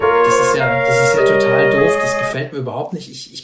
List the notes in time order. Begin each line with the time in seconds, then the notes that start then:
0.00 A#3 F4 A#4 C#5
0.29 C5
0.58 A#4 C#5 F5
1.16 G3 D#5
1.76 G#3 G#4